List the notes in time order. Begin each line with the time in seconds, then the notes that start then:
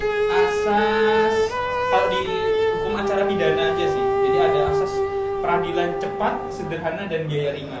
0.00 G#4
0.76 A4
1.49 B4
2.25 A4
2.99 G4